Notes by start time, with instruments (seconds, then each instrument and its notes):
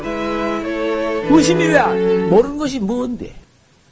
0.00 cello G#3, viola E4, violin B4 E5
0.61 cello A3, violin A4 C#5
1.21 cello E3, viola D4, violin B4
1.52 violin G#4
1.81 cello F#3, viola C#4, violin A4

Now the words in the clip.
의심이 왜 안? 모르는 것이 뭔데?